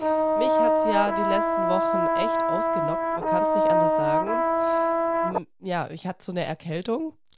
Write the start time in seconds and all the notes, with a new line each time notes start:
0.00 D#4
1.07 E4
3.22 D#4
4.26 E4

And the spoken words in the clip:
Mich hat's ja die letzten Wochen echt ausgenockt, man kann es nicht anders sagen. Ja, ich hatte so eine Erkältung,